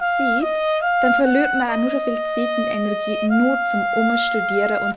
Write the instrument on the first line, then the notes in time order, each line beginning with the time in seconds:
clarinet
0.00 F5
0.41 D#5
0.81 F5
1.23 F#5
1.67 D#5
3.29 F5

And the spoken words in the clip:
Zeit, dann verliert man auch nur schon viel Zeit und Energie nur zum Umstudieren und